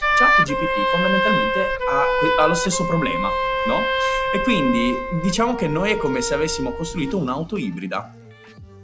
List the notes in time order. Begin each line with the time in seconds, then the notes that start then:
0.01 D5
0.48 C5
1.79 B4
2.71 C5
5.35 A#4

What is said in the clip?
Chat GPT fondamentalmente ha, ha lo stesso problema, no? E quindi diciamo che noi è come se avessimo costruito un'auto ibrida